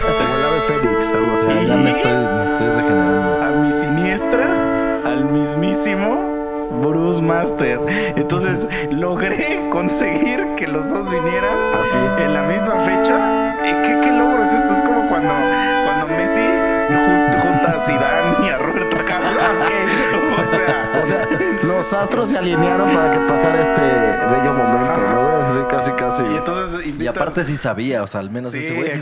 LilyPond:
<<
  \new Staff \with { instrumentName = "flute" } { \time 4/4 \tempo 4 = 72 e''2 fis''2~ | fis''4 e''4 fis''2~ | fis''1~ | fis''2~ fis''16 e''4.~ e''16~ |
e''16 fis''2 g''4 e''8.~ | e''16 fis''4 e''8 d''8 cis''4.~ cis''16~ | cis''2. fis''4 | e''4 dis''2. | }
  \new Staff \with { instrumentName = "oboe" } { \time 4/4 cis''4 a'2.~ | a'1~ | a'1~ | a'4~ a'16 b'2 a'8.~ |
a'2~ a'16 b'4 a'8.~ | a'4~ a'16 b'4 a'4.~ a'16~ | a'2. fis'4~ | fis'1 | }
  \new Staff \with { instrumentName = "clarinet" } { \time 4/4 a'4 e'4 d'2~ | d'4 e'4 d'2~ | d'1~ | d'2.~ d'16 cis'8.~ |
cis'16 d'2. e'8.~ | e'16 d'8 cis'8 b4 e'4.~ e'16~ | e'2. cis'4~ | cis'4 b2. | }
  \new Staff \with { instrumentName = "bassoon" } { \time 4/4 a2 d'4 d4~ | d4 cis'4 d'2 | d2.~ d16 d'8.~ | d'8. cis'8 b8 a8 g4 a8.~ |
a16 d'4 cis'4 b4 cis'8.~ | cis'16 d'4 gis4 a4.~ a16~ | a2. ais4~ | ais4 b2. | }
>>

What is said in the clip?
Como el ave fénix, algo así. Ya, ya me estoy, me estoy regenerando. a mi siniestra, al mismísimo Bruce Master. Entonces logré conseguir que los dos vinieran Así. en la misma fecha. ¿Qué, qué logro es esto? Es como cuando, cuando Messi junta a Zidane y a Roberto Carlos. o sea, O sea, los astros se alinearon para que pasara este bello momento, Ajá. ¿no? güey? Sí, casi, casi. y entonces Y invitas- aparte sí sabía, o sea, al menos Sí, ese güey sí